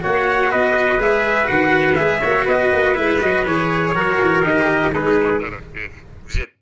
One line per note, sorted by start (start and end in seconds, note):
0.00 0.53 A#3
0.00 0.98 F#4
0.00 0.51 C#5
0.00 0.51 F#5
0.51 0.98 B3
0.51 2.20 B4
0.51 1.00 D#5
0.98 1.47 G#3
0.98 1.44 G#4
0.98 1.47 E5
1.44 1.98 D#3
1.44 1.93 F#4
1.44 1.95 F#5
1.95 2.23 G#3
1.95 2.22 G#4
1.95 2.44 E5
2.20 2.47 A#3
2.20 2.94 F#4
2.20 2.44 C#5
2.45 2.71 B3
2.45 3.92 B4
2.45 2.94 D#5
2.72 2.97 A#3
2.94 3.22 G#3
2.94 3.19 E4
2.94 3.19 E5
3.21 3.45 F#3
3.21 3.45 F#4
3.21 3.46 D#5
3.45 3.94 E3
3.45 3.95 G#4
3.45 4.44 C#5
3.94 4.19 F#3
3.94 4.43 F#4
3.94 4.93 A#4
4.21 4.43 E3
4.43 4.92 D#3
4.43 4.92 G4
4.43 4.93 D#5
4.92 5.43 G#3
4.92 5.41 D#4
4.92 5.43 G#4
4.92 5.42 B4